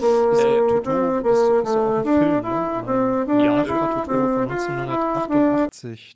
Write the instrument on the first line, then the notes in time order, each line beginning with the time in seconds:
bassoon
0.00 A#3
0.84 C4
1.22 A#3
1.63 A3
2.03 D4
2.43 E4
2.86 C4
3.26 D4
3.67 E4
4.07 C4
4.48 F4
4.88 E4
5.28 D4